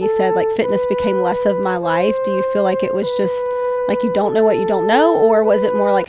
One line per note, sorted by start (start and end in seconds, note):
0.00 0.61 A4
0.61 1.82 B4
1.82 3.02 C5
3.02 4.22 B4
4.22 5.44 A4
5.44 6.04 B4